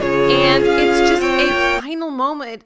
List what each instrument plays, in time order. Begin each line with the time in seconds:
0.00 cello C#3, viola F4, violin G#4 C#5
0.61 cello C#4, violin F5
1.19 cello C4, violin C#5 G5
1.52 cello A#3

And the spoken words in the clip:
And it's just a final moment.